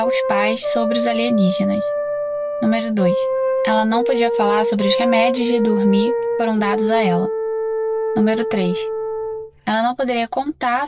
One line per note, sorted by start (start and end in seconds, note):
0.00 0.59 C5
0.62 2.97 D5
2.97 3.86 C5
3.90 4.77 A#4
4.77 5.35 C5
5.35 6.54 A#4
6.56 9.53 A4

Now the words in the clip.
aos pais sobre os alienígenas. Número 2. Ela não podia falar sobre os remédios de dormir que foram dados a ela. Número 3. Ela não poderia contar